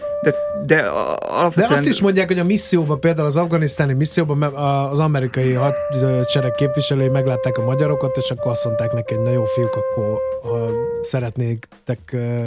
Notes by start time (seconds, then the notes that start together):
0.00 D5
0.68 C5
5.55 D5
6.97 C5
8.37 D5
9.05 C5
10.44 A#4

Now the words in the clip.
de, de alapvetően... De azt is mondják, hogy a misszióban, például az afganisztáni misszióban az amerikai hadsereg képviselői meglátták a magyarokat, és akkor azt mondták neki, hogy na jó fiúk, akkor ha szeretnétek